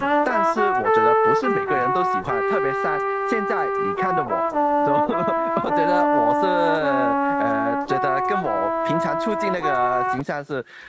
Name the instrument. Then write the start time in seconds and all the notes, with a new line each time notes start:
trombone
0.00 D4
0.29 E4
0.57 F#4
0.85 A4
1.42 G4
1.67 F#4
2.28 G4
3.96 F#4
4.28 E4
4.52 D4
5.10 E4
5.68 D4
6.80 C#4
7.89 F#4
8.45 E4
9.62 F#4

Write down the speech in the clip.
但是我觉得不是每个人都喜欢，特别像现在你看着我。就我觉得我是呃，觉得跟我平常出镜那个形象是